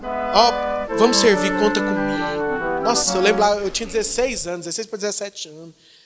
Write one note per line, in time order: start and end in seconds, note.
0.00 0.86 G#3
0.00 0.87 B3
0.00 0.87 B4
0.00 0.44 E5
0.44 0.88 D5
0.87 1.10 A3
0.87 1.31 E4
0.87 1.95 A4
0.87 1.30 C5
1.10 1.30 G3
1.30 1.74 F#3
1.30 2.48 D4
1.30 1.52 D5
1.53 1.74 C5
1.74 2.17 G3
1.74 2.16 B4
1.95 2.37 G4
2.16 2.57 D3
2.16 2.59 A4
2.37 2.81 F#4
2.48 2.59 C4
2.57 3.01 E3
2.57 2.81 B3
2.57 3.02 G4
2.81 2.92 C#4
2.81 2.92 E4
2.92 3.02 B3
2.92 3.03 D4
3.04 3.49 F#3
3.04 3.48 A#3
3.04 3.47 C#4
3.04 3.48 F#4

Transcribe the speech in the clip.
Ó, oh, vamos servir, conta comigo. Nossa, eu lembro lá, eu tinha 16 anos, 16 para 17 anos.